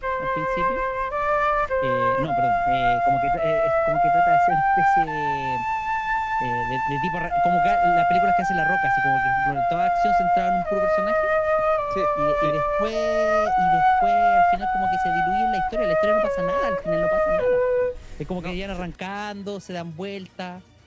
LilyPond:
\new Staff \with { instrumentName = "flute" } { \time 4/4 \tempo 4 = 107 c''2 d''4 c''4 | f''2 e''4 f''4 | g''4 a''2.~ | a''4 f''2 g''4~ |
g''4 f''2 dis''4~ | dis''4 d''2 dis''4 | fis''4 f''4 fis''2 | dis''4 cis''4 dis''4 b'4 | }